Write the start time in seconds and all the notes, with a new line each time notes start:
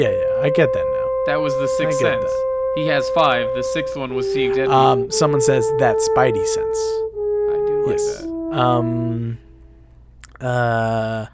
0.00 C5
4.09 G4
5.09 A4
7.12 G#4
8.19 E4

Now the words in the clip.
Yeah, yeah, I get that now. that was the sixth get sense. that. He has five. The sixth one was seeing dead people. Um, someone says that Spidey sense. I do like Yes. that. Um. Uh.